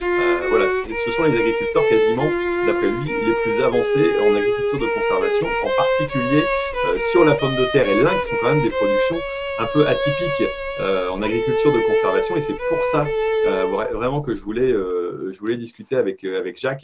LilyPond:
\new Staff \with { instrumentName = "violin" } { \time 4/4 \tempo 4 = 138 f'4 fis'4 ais'2 | a'4 f'2 ais'4~ | ais'8 gis'2~ gis'8 ais'4 | gis'8 ais'8 c''4 cis''4. b'8 |
ais'4 dis''4 cis''8 b'8 ais'4 | c''4 cis''2.~ | cis''4.~ cis''16 b'16 a'2~ | a'4 b'4 a'2 | }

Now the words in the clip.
voilà, ce sont les agriculteurs quasiment d'après lui, les plus avancés en agriculture de conservation, en particulier euh, sur la pomme de terre et lin, qui sont quand même des productions un peu atypiques euh, en agriculture de conservation. Et c'est pour ça euh, vraiment que je voulais, je voulais discuter avec, avec Jacques